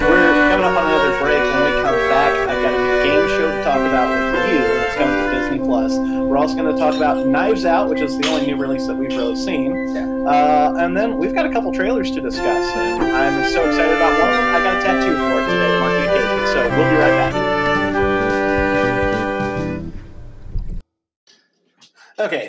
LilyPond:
<<
  \new Staff \with { instrumentName = "violin" } { \time 4/4 \tempo 4 = 97 b'4 cis''4 d''4 e''4 | d''2 e''4 f''4~ | f''4 g''2.~ | g''1~ |
g''1 | a''4 g''4 f''2 | e''4 d''2 c''4 | d''4 b'2. | }
  \new Staff \with { instrumentName = "oboe" } { \time 4/4 fis'4 ais'4 b'4 cis''4 | b'2 c''2 | b'4 c''2.~ | c''1~ |
c''1~ | c''2 d''2~ | d''8 c''4. b'4 g'4 | a'4 g'2. | }
  \new Staff \with { instrumentName = "cello" } { \time 4/4 d'4 fis'2 g'4 | fis'4 g'2 a'4 | g'8 f'8 e'2.~ | e'1~ |
e'1 | f'4 g'4 a'4 g'4~ | g'4 a'4 g'8 f'8 e'4 | d'1 | }
  \new Staff \with { instrumentName = "tuba" } { \time 4/4 b4 fis4 b4 ais4 | b4 g4 c'4 b8 a8 | d'4 c'2.~ | c'1~ |
c'1 | f'4 e'4 d'4 b4 | c'4 f4 g4 c4 | fis4 g2. | }
>>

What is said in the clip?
we're coming up on another break. When we come back, I've got a new game show to talk about with you that's coming to Disney Plus. We're also going to talk about Knives Out, which is the only new release that we've really seen. Yeah. Uh, and then we've got a couple trailers to discuss, and I'm so excited about one of them. I got a tattoo for it today to mark the occasion. So we'll be right back. Okay,